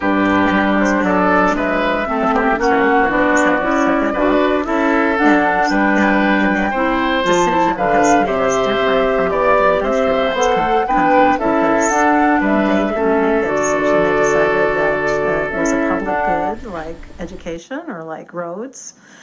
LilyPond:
<<
  \new Staff \with { instrumentName = "flute" } { \time 4/4 \tempo 4 = 116 b'4. c''8 d''4 e''4~ | e''4 fis''4 d''2~ | d''4 e''4 fis''4 g''4~ | g''2 a''4 f''4 |
e''2 d''4 e''4 | fis''4 g''4 e''4 fis''4 | e''2 d''2~ | d''2 e''4 fis''4 | }
  \new Staff \with { instrumentName = "oboe" } { \time 4/4 g'2 a'4 b'4 | a'8 g'8 fis'2. | b'4 a'2 b'4~ | b'4 c''2 b'4 |
c''2 d''4 c''4~ | c''4 b'4 a'2 | b'4 a'2.~ | a'1 | }
  \new Staff \with { instrumentName = "clarinet" } { \time 4/4 d'1 | c'4 cis'4 d'4 e'4 | fis'4 e'4 d'2~ | d'4 e'4 f'8 e'8 d'4 |
g'1 | a'4 d'4 e'4 d'4~ | d'4 cis'4 fis'2~ | fis'2 e'4 d'4 | }
  \new Staff \with { instrumentName = "bassoon" } { \time 4/4 g,4 g4 fis4 gis4 | a4 ais4 b4 cis'4 | d'4 cis'4 d'4 g4~ | g4 c'4 f4 d4 |
c4 c'4 b4 c'4 | b8 a8 b4 cis'4 d'4 | g4 a4 d2~ | d2 cis'4 d'4 | }
>>